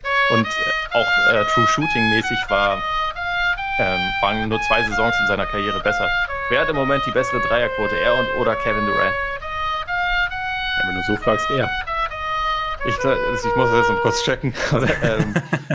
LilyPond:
\new Staff \with { instrumentName = "oboe" } { \time 4/4 \tempo 4 = 134 cis''4 dis''4 f''4 dis''4 | gis''4 fis''8 f''8 dis''4 f''4 | g''2 gis''4 f''4 | dis''4 f''4 cis''4 dis''4 |
cis''4 c''2 cis''4~ | cis''4 dis''4 f''4 fis''4~ | fis''4 dis''4 fis''8 e''8 dis''4~ | dis''8 cis''8 b'4 ais'2 | }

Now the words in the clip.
Und äh, auch äh, True Shooting-mäßig war, ähm, waren nur zwei Saisons in seiner Karriere besser. Wer hat im Moment die bessere Dreierquote, er und oder Kevin Durant? Ja, wenn du so fragst, er. Ich, ich muss das jetzt noch kurz checken. Also, ähm,